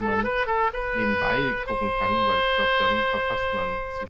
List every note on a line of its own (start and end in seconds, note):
0.00 0.24 A4
0.24 0.46 B4
0.46 0.70 A4
0.73 1.66 B4
1.66 4.06 C5